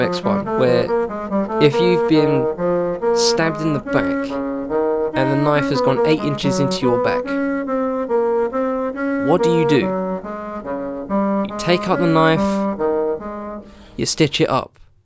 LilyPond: \new Staff \with { instrumentName = "bassoon" } { \time 4/4 \tempo 4 = 141 f8 g8 a8 f8 ais8 gis8 g8 a8 | ais4 dis4 f4 ais4 | gis4 cis'4 cis4 dis4 | dis'4 cis'8 b8 ais8 gis8 fis4 |
b4 cis'4 c'4 ais4 | c'4 cis'4 ais4 fis4 | gis4 cis4 g4 gis4 | cis'4 g4 dis4 gis4 | }